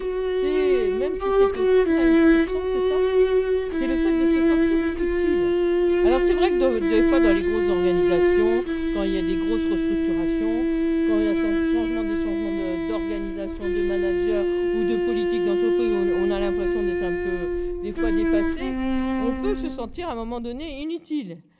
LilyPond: \new Staff \with { instrumentName = "viola" } { \time 4/4 \tempo 4 = 97 fis'2 g'8 fis'8 e'4 | fis'2 e'2 | f'2. e'4 | f'2 e'2~ |
e'1~ | e'2 f'2~ | f'1~ | f'4 e'4 c'2 | }